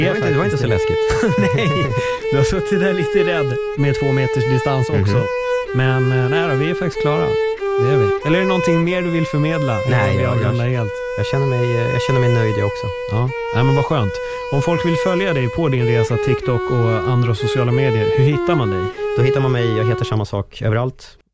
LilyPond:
\new Staff \with { instrumentName = "violin" } { \time 4/4 \tempo 4 = 95 gis'4 a'4 b'8 cis''8 b'8 a'8 | gis'2 a'2 | b'4 g'2 a'4 | g'4 b'4 c''2~ |
c''4 b'2.~ | b'4 ais'4 b'2~ | b'4 a'8 gis'8 fis'4. gis'8 | a'4 f'8 fis'8 gis'4 fis'4 | }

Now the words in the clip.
Det är var, inte, det var inte så läskigt. Nej, du har suttit där lite rädd med två meters distans också. Mhm. Men eh, nej då, vi är faktiskt klara. Det är vi. Eller är det någonting mer du vill förmedla? Nej, jag- jag- helt. Jag känner mig, eh, jag känner mig nöjd jag också. Ja, nej, men vad skönt. Om folk vill följa dig på din resa, TikTok och andra sociala medier, hur hittar man dig? Då hittar man mig, jag heter samma sak överallt,